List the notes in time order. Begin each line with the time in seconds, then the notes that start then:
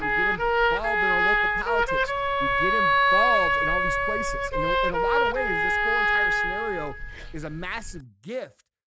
0.00 G#4
0.38 A#4
0.83 G#4
1.65 A#4
1.87 C5
2.07 C#5
4.51 C5
4.93 A#4
5.34 G#4